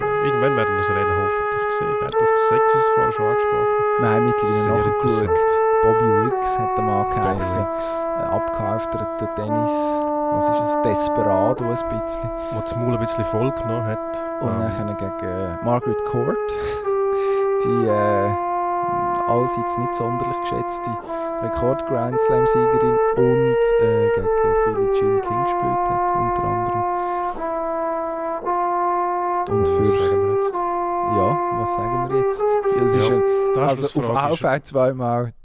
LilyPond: \new Staff \with { instrumentName = "trombone" } { \time 4/4 \tempo 4 = 57 gis'2 a'4 gis'4~ | gis'4 a'4 fis'4 e'4~ | e'4 d'2 e'4~ | e'2. gis'4 |
g'4 f'2. | e'4 a'4 ais'4 a'8 g'8 | f'2 e'4 f'4 | g'4 f'4. g'16 gis'16 g'4 | }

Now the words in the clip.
äh, irgendwann werden wir das Rennen hoffentlich sehen. Battle of the Sexes vorher schon angesprochen. Wir haben mittlerweile Sehr nachgeschaut. Bobby Riggs hat der Mann geheißen. Äh, abgehalfterter Tennis. Was ist es? Desperado ein bisschen. Wo das Maul ein bisschen voll genommen hat. Und Ähm, nachher gegen äh, Margaret Court, die äh, allseits nicht sonderlich geschätzte Rekord-Grand Slam-Siegerin und äh, gegen Billie Jean King gespielt hat, unter anderem. Und was für, sagen wir jetzt? ja, was sagen wir jetzt? Es Ja, ist ein, also auf Anschlussfrage ist- AV zweimal